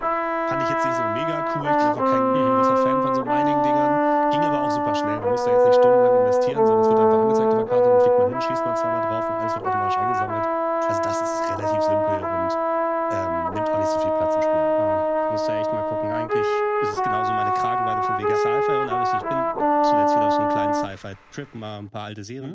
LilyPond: \new Staff \with { instrumentName = "trombone" } { \time 4/4 \tempo 4 = 92 e'2~ e'8 d'8 c'4~ | c'4 d'2. | b2 a4.~ a16 b16~ | b8. e'2 fis'4 e'16~ |
e'4.~ e'16 dis'4 e'4~ e'16~ | e'8. dis'2.~ dis'16~ | dis'4 gis'4 fis'2 | gis'4 fis'8 e'8 d'2 | }